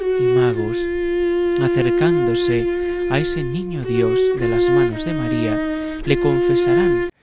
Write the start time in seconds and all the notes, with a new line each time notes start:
0.00 F#4
0.54 F4
3.83 F#4
4.39 F4
4.91 D#4
6.05 F4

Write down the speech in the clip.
y magos, acercándose a ese niño Dios de las manos de María, le confesarán